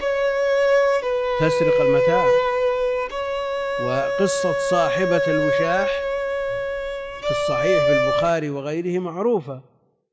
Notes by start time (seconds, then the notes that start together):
0.00 C#5
1.02 B4
3.10 C#5
7.22 D5